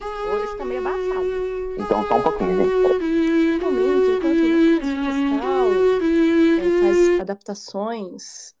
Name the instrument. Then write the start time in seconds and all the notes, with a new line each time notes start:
viola
0.00 G#4
0.59 F#4
1.79 G#4
2.40 F#4
3.00 E4
3.61 F#4
4.21 E4
4.80 C#4
5.42 F#4
6.00 E4
6.60 F4